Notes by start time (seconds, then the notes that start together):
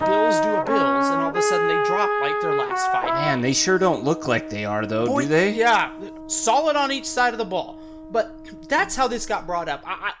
0.00 D#4
0.66 C#4
1.34 G#4
2.70 F#4
3.04 E4
3.37 D#4